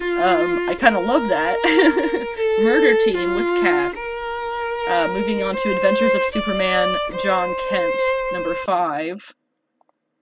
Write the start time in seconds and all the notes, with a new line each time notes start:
0.00 F4
0.81 A#4
2.36 A4
3.14 F4
3.95 A#4
5.52 C5
6.32 D5
7.12 C5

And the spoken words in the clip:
Um, I kind of love that. Murder Team with Cat. Uh, moving on to Adventures of Superman, Jon Kent, number five.